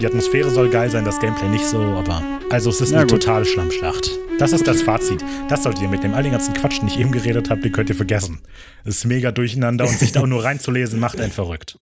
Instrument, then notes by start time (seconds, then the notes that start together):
viola
0.00 F#4
0.85 D4
2.18 C#4
2.40 F#4
4.29 E4
4.95 F#4
5.18 C#4